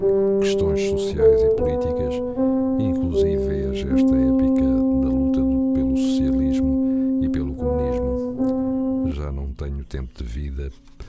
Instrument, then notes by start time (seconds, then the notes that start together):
tuba
0.00 G3
1.18 A3
1.57 B3
2.35 C4
3.12 G3
3.89 C4
7.58 B3
8.38 C4